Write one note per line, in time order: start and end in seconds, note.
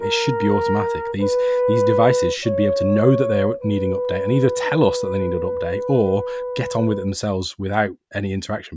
0.00 1.17 A#4
1.18 2.38 B4
2.43 3.60 C#5
3.60 7.18 B4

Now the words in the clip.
It should be automatic. These these devices should be able to know that they're needing update and either tell us that they need an update or get on with it themselves without any interaction.